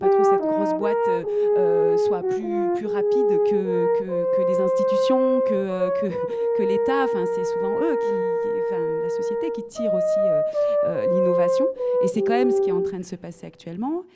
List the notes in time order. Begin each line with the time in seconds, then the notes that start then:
0.01 G4
0.39 D#4
0.80 A#4
1.23 G#4
2.20 F#4
2.42 F4
2.83 G#4
3.64 A#4
4.07 C5
5.68 C#5
6.10 B4
6.28 A#4
9.75 D#5
10.53 D5
10.93 C5
11.76 B4
12.14 G4